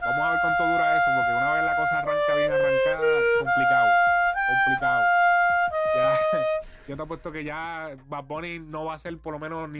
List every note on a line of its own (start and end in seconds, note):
0.00 2.04 F5
2.04 2.49 D5
2.49 2.95 C5
2.98 3.44 A#4
3.44 4.34 F5
4.34 4.79 G5
4.80 5.70 F5
5.70 6.61 D#5